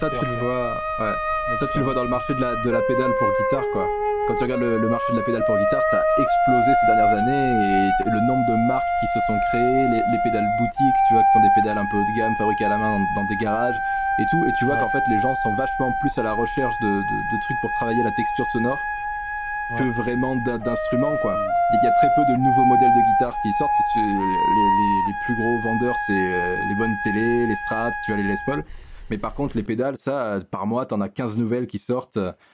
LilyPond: \new Staff \with { instrumentName = "flute" } { \time 4/4 \tempo 4 = 67 dis''2. c''4 | gis'4 cis''4 dis''4 f''4 | fis''4 f''2. | g''4 gis''2 g''4~ |
g''2 gis''2~ | gis''2. dis''4 | f''4 g''4 gis''4 ais''4 | gis''1 | }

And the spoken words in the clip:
ça tu le vois ouais. Ça, tu le vois dans le marché de la, de la pédale pour guitare, quoi. Quand tu regardes le, le, marché de la pédale pour guitare, ça a explosé ces dernières années et le nombre de marques qui se sont créées, les, les pédales boutiques, tu vois, qui sont des pédales un peu haut de gamme, fabriquées à la main dans, dans des garages et tout. Et tu vois ouais. qu'en fait, les gens sont vachement plus à la recherche de, de, de trucs pour travailler la texture sonore ouais. que vraiment d'instruments, quoi. Mm. Il y, y, a très peu de nouveaux modèles de guitare qui sortent. Les, les, les, plus gros vendeurs, c'est euh, les bonnes télé, les Strat, tu vois, les Les Paul. Mais par contre, les pédales, ça, par mois, t'en as 15 nouvelles qui sortent